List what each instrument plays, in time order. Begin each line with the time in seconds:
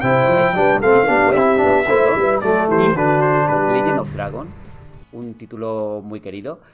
0.00 tuba C3, trombone E4, horn C5, trumpet G5
0.27 tuba F3
0.54 tuba G3, trombone D4, horn B4
0.79 tuba A3, trombone C4, horn A4, trumpet F5
1.06 tuba B3, trombone D4, horn G4
1.32 tuba C4, trombone E4, trumpet E5
1.57 trombone D4
1.63 tuba B3
1.87 tuba A3, trombone E4, horn C5
2.15 tuba G3, horn B4
2.40 tuba F#3, trombone A3, horn A4, trumpet D5
2.67 tuba E3, horn G4, trumpet C5
2.94 tuba D3, trombone D4, horn F#4, trumpet B4
3.20 trumpet C5
3.46 tuba G3, horn G4, trumpet B4